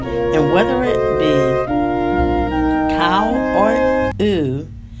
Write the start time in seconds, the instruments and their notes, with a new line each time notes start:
0.00 tuba A#3, horn F4, violin A#4, flute C#5
0.82 tuba A3, horn F#4, violin C5, flute D#5
1.66 tuba D4, horn F4, violin A#4, flute F5
2.47 tuba D#4, horn D#4, flute G5
3.28 tuba C4, violin C5, flute G#5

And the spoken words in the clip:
And whether it be cow or ewe,